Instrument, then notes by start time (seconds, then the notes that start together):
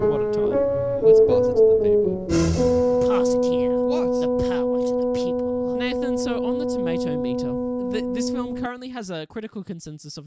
tuba
0.00 G#3
0.50 C#4
1.01 A3
1.28 B3
1.54 A3
1.79 G#3
2.03 F#3
2.27 E3
2.56 B3